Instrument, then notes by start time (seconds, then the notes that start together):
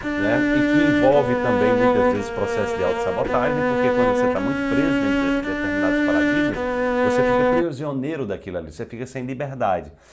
cello
0.02 D4
1.13 B3
2.15 A#3
3.27 B3
4.36 C#4
5.43 D4
6.55 B3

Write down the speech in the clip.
Né? E que envolve também muitas vezes processo de autossabotagem, porque quando você está muito preso dentro de determinados paradigmas, você fica prisioneiro daquilo ali, você fica sem liberdade.